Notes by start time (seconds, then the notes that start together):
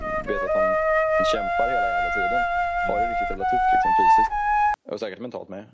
0.00 D#5
0.25 C#5
0.46 D#5
1.34 F5
3.38 F#5
3.82 A5
4.30 G#5